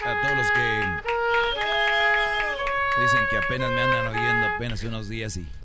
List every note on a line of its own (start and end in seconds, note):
0.00 1.02 G#4
1.04 1.55 A#4
1.55 2.57 G#4
2.57 3.58 C#5
3.58 4.09 C5
4.12 4.63 G#4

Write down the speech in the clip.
a todos los que... Dicen que apenas me andan oyendo apenas unos días y